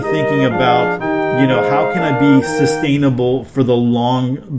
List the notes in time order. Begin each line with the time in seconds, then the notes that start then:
0.00 G3 D#4 A#4 D#5
0.50 F3 D4 G#4 F5
0.98 D#3 D#4 G4 G5
1.48 G#3 C5 F5
1.95 A#3 D4 A#4
2.40 D#3 A#3 G5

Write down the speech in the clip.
thinking about, you know, how can I be sustainable for the long,